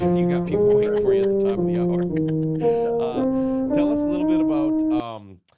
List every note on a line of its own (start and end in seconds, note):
0.00 0.50 F3
0.52 1.04 G#3
1.04 1.56 G3
1.56 2.09 F3
2.09 2.61 D#3
2.61 3.13 A#3
3.16 3.68 C4
3.69 4.19 D4
4.19 4.98 D#4